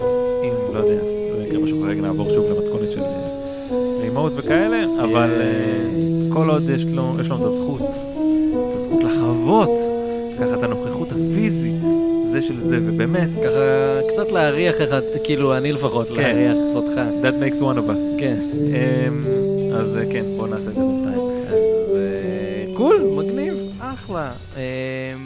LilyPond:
\new Staff \with { instrumentName = "tuba" } { \time 4/4 \tempo 4 = 81 b4 gis4 dis4 gis4 | cis'4 b4 e'2 | e2 b8 cis'8 dis'8 b8 | e'4 ais4 b4 e4 |
e'4 e4 a2~ | a2 d'2~ | d'4 d4 g2 | c'8 b8 a8 g8 fis4 g4 | }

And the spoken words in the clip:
אם לא יודע, לא יקרה משהו חריג, נעבור שוב למתכונת של רימוט וכאלה, אבל. אה, כל עוד יש לו, יש לנו את הזכות, את הזכות לחוות ככה את הנוכחות הפיזית זה של זה, ובאמת, ככה קצת להריח אחד, כאילו אני לפחות, כן. להריח אותך. that makes one of us. כן. אמ, אז אה, כן, בואו נעשה את זה בינתיים. אז אה, קול, מגניב, אחלה. אה,